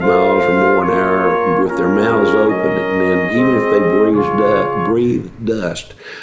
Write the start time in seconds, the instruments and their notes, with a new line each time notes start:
0.00 tuba A3, trombone F4, horn C5, trumpet F5
0.82 tuba A#3, horn A#4, trumpet C#5
1.66 trombone C#4, horn F4, trumpet A#4
2.08 tuba G#3
2.47 tuba F#3, horn A#4, trumpet D#5
3.32 tuba G#3, trombone C4, horn G#4
4.13 tuba C#3, trombone F4, trumpet C#5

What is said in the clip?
miles or more an hour with their mouths open. And then even if they breathe, breathe dust,